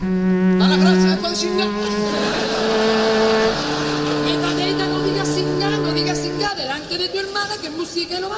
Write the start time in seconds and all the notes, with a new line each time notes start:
0.00 F#3
1.16 G#3
2.35 A3
3.53 D3